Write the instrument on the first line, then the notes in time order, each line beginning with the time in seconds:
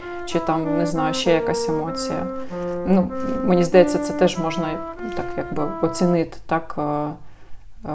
bassoon
0.00 F4
0.30 E4
0.62 D4
0.94 C4
1.23 A#3
1.84 C4
2.49 F3
3.08 C4
3.70 D4
4.34 E4
4.95 F4
5.56 E4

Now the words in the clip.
чи там не знаю, ще якась емоція. Ну, Мені здається, це теж можна так якби оцінити так.